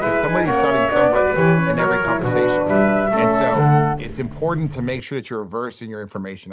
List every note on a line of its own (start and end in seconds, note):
0.00 0.44 G#3
0.00 0.24 E4
0.00 0.45 B4
0.00 0.24 E5
0.24 0.46 D#4
0.24 0.45 G#5
0.45 0.89 A#3
0.45 0.90 C#4
0.45 1.12 C#5
0.45 0.67 F#5
0.68 0.90 E5
0.90 1.35 B3
0.90 1.12 D4
0.90 1.34 D5
1.12 1.34 F#4
1.12 1.77 B4
1.34 1.80 E3
1.34 1.56 G4
1.34 2.23 C#5
1.56 1.76 C#4
1.76 2.22 F#3
1.76 1.99 F#4
1.76 2.21 A#4
2.04 2.22 E4
2.22 2.66 B2
2.22 3.10 D4
2.22 2.67 F#4
2.22 2.68 B4
2.67 3.10 G3
2.67 3.11 B4
2.67 3.56 E5
3.10 3.55 A3
3.10 3.56 C#4
3.10 4.00 A4
3.55 3.99 D3
3.55 4.00 A3
3.55 4.00 F#5